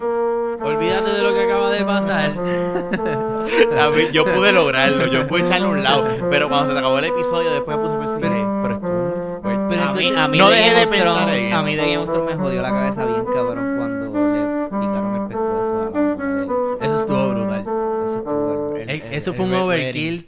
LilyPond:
\new Staff \with { instrumentName = "bassoon" } { \time 4/4 \tempo 4 = 102 ais4 a4 ais4 g4 | f4 a4 ais4 b4 | c'4 f8 g8 a8 f8 c'4 | b4 a4 g4 f4 |
g4 c'4 a4 g4 | d8 e8 fis8 g8 a8 b8 cis'4 | d'4 g4 a4 d'8 cis'8 | b8 a8 g4 a4 d4 | }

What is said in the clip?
Olvídate de lo que acaba de pasar. Mí- yo pude lograrlo, yo pude echarle un lado. Pero cuando se te acabó el episodio, después me puse a pensar Pero- dije, pero estuvo muy fuerte. Pero a, mí, entonces- a mí no de Game de pensar Thrones- en A mí de Game of Thrones me jodió la cabeza bien cabrón cuando le picaron el pescuezo a la mamá de... Eso estuvo brutal. Eso estuvo... El, el- E- el- Eso el fue un overkill Wedding.